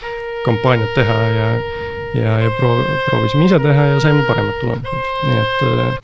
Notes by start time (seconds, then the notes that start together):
0.02 A#4
2.39 C5
3.57 A#4
4.84 C5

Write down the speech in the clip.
kampaaniat teha ja ja, ja proo-, proovisime ise teha ja saime paremad tulemused, nii et